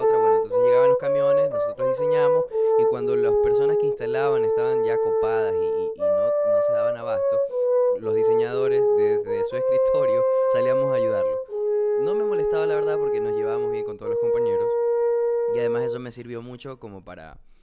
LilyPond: \new Staff \with { instrumentName = "horn" } { \time 4/4 \tempo 4 = 120 a'4 b'4 cis''4 d''8 c''8 | b'4 a'4 gis'2 | a'1 | d''2 cis''4 b'4 |
a'4 gis'4. ais'8 c''4~ | c''2. gis'4~ | gis'1 | ais'1 | }